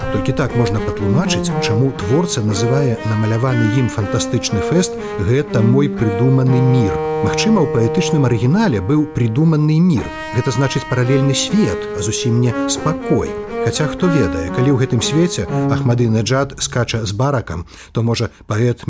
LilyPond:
\new Staff \with { instrumentName = "double bass" } { \time 4/4 \tempo 4 = 120 c'4 ais8 gis8 g8 f8 dis4 | gis4 ais4 dis'4 d'4 | c'4 ais4 gis4 g4 | ais4 dis2.~ |
dis1 | dis'2 c'4 gis4~ | gis4 cis'8 c'8 ais8 gis8 ais8 c'8 | cis'4 fis4 gis4 cis4 | }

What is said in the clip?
Толькі так можна патлумачыць, чаму творца называе намаляваны ім фантастычны фэст гэта мой прыдуманы мір. Магчыма, у паэтычным арыгінале быў прыдуманы мір. Гэта значыць паралельны свет, а зусім не спакой. Хаця хто ведае, калі ў гэтым свеце Ахмады Наджад скача з баракам, то можа паэт